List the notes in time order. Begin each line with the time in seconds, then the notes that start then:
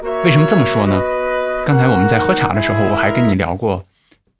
0.00 A#3 F#4 C#5 E5
0.85 B3 B4 D#5
1.67 A#3 C#4 F#4 F#5
2.09 D#4
2.51 G#3 E4 G#4 E5
2.93 A#4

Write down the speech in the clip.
为什么这么说呢？刚才我们在喝茶的时候，我还跟你聊过。